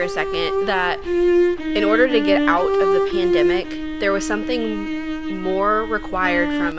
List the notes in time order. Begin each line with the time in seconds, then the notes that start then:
0.00 G4
1.05 F4
1.58 D#4
2.08 D4
2.58 G4
3.10 F4
3.63 D#4
6.21 D4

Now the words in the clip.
a second that in order to get out of the pandemic, there was something more required from